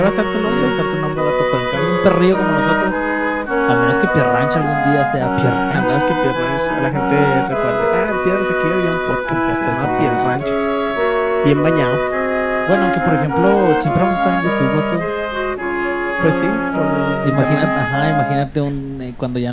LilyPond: <<
  \new Staff \with { instrumentName = "flute" } { \time 4/4 \tempo 4 = 104 cis''2 dis''4 cis''4 | dis''4 b'4 cis''4 dis''4 | f''4 fis''2 gis''4 | fis''4 e''4 dis''2 |
gis''4 fis''4 e''2 | dis''2 f''4 fis''4 | f''4 dis''2 cis''4~ | cis''4 dis''2 f''4 | }
  \new Staff \with { instrumentName = "oboe" } { \time 4/4 ais'2 b'2 | ais'4 gis'4 fis'2 | gis'4 ais'4 b'2 | ais'4 b'2.~ |
b'2 cis''2 | b'4 gis'2 ais'8 c''8 | cis''2 c''4 gis'4~ | gis'4 ais'4 gis'2 | }
  \new Staff \with { instrumentName = "clarinet" } { \time 4/4 fis'2. gis'4 | dis'2 cis'4 b4~ | b4 cis'4 dis'4 e'8 dis'8 | cis'4 gis'4 fis'2 |
e'4 fis'4 gis'4 fis'4~ | fis'2 f'8 dis'8 cis'8 dis'8 | f'8 cis'8 ais'4 gis'8 fis'8 f'4 | cis'2 c'4 gis4 | }
  \new Staff \with { instrumentName = "bassoon" } { \time 4/4 fis2 b4 f4 | g4 gis4 ais4 b4 | gis4 fis4 b4 e4 | fis4 gis8 ais8 b2 |
e'4 dis'4 cis'4 ais4 | b4 c'4 cis'8 c'8 ais4 | gis4 g4 gis4 cis4 | f4 fis4 gis4 cis4 | }
>>